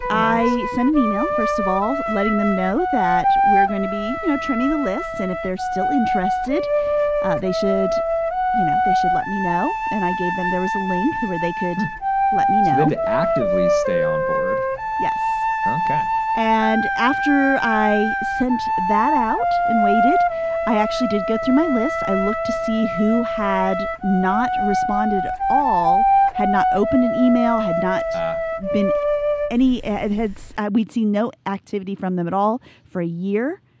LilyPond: \new Staff \with { instrumentName = "flute" } { \time 4/4 \tempo 4 = 65 b'4 d''4 e''4 fis''8 g''8 | e''2 fis''4 d''4 | e''4 fis''4 a''2~ | a''4 g''4 e''8 d''8 c''4 |
a''2 g''2 | a''4 f''4 e''2~ | e''2 fis''4. g''16 a''16 | g''8 fis''8 e''2 d''4 | }